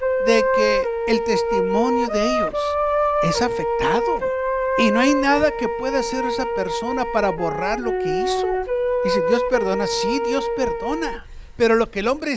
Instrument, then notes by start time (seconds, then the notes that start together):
flute
0.00 C5
0.83 A#4
2.07 D#5
2.52 D5
3.34 A#4
4.20 C5
5.28 A#4
7.37 G#4
7.79 F#4
8.67 B4
9.51 A#4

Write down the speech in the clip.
de que el testimonio de ellos es afectado. Y no hay nada que pueda hacer esa persona para borrar lo que hizo. Y si Dios perdona, sí, Dios perdona. Pero lo que el hombre